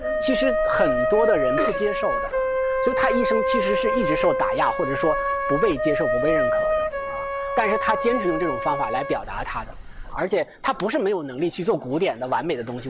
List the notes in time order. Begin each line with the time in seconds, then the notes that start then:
0.00 D#5
1.71 C#5
2.31 C5
4.58 C#5
5.74 D#5
6.91 C#5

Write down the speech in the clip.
其实很多的人不接受的，所以他一生其实是一直受打压，或者说不被接受、不被认可的啊。但是他坚持用这种方法来表达他的。而且他不是没有能力去做古典的完美的东西。